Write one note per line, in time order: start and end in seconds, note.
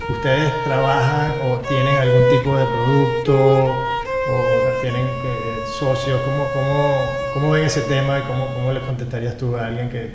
0.00 1.60 A#4
1.64 2.02 C#5
2.02 2.43 B4
2.45 3.25 A#4
3.25 3.65 G#4
3.65 4.05 A#4
4.05 4.86 C5
4.88 8.91 C#5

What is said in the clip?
¿Ustedes trabajan o tienen algún tipo de producto o tienen eh, socios? ¿Cómo, cómo, ¿Cómo, ven ese tema y cómo, cómo le contestarías tú a alguien que,